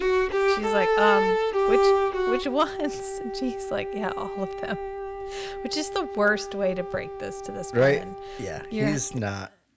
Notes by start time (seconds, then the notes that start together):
0.00 F#4
0.31 G4
0.62 A4
1.52 G4
2.13 F#4
2.43 G4